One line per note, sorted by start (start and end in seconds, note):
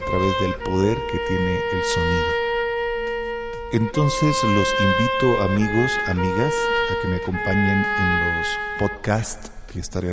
0.00 0.56 C5
0.60 3.93 A#4
3.93 5.59 C5
5.59 6.15 G#4
6.16 7.28 A#4
7.33 9.01 G#4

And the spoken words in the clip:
través del poder que tiene el sonido. Entonces los invito amigos, amigas, a que me acompañen en los podcasts que estaré